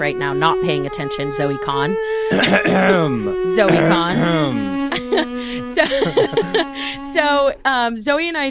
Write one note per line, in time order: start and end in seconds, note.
0.00 0.86 F#4
0.86 1.70 G#4
1.70 2.35 A4
2.35 3.19 G#4
3.19 3.62 F#4
3.62 4.05 E4
4.08 4.50 D#4
4.50 4.89 C#4
4.89 5.75 B3
5.77 7.48 C#4